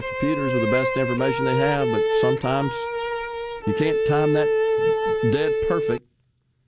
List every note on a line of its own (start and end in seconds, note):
0.00 1.17 C5
1.17 1.77 A#4
1.78 2.38 A4
2.42 3.61 A#4
3.61 5.98 A4